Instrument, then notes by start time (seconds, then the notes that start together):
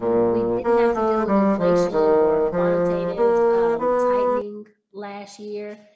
bassoon
0.00 A#2
0.63 A#3
0.94 A3
1.26 G3
1.58 F3
1.91 D#3
2.51 F3
3.16 A#3
3.78 B3